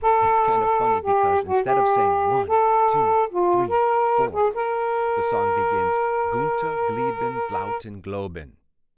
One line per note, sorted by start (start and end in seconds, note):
0.01 1.02 A4
1.02 1.43 G4
1.43 1.63 F#4
1.63 2.46 G4
2.47 3.29 A4
3.29 3.68 F4
3.68 4.29 A#4
4.32 4.52 G#4
4.54 7.82 A#4